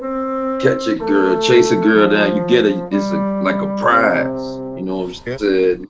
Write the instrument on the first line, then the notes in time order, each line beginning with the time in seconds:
bassoon
0.00 C4
0.99 A3
1.93 F3
2.90 G3
3.87 C3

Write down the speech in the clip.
catch a girl, chase a girl down, you get a it's a like a prize. You know what I'm saying?